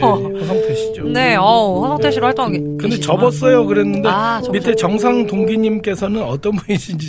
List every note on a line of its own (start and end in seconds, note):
0.00 0.49 G3
0.49 0.98 A3
1.00 1.20 D3
1.20 1.44 E3
1.46 1.71 F#3
1.72 1.96 D3
1.96 2.45 A3
2.45 3.41 D3
3.41 3.90 D4
3.90 4.39 C#4
4.39 4.63 B3
4.65 4.89 A3
4.89 5.35 G#3
5.35 5.84 A3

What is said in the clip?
허성태 씨죠. 네, 어, 허성태 씨로 예, 활동하고 근- 계- 근데 계시지만. 접었어요. 그랬는데 아. 밑에 정상 동기님께서는 어떤 분이신지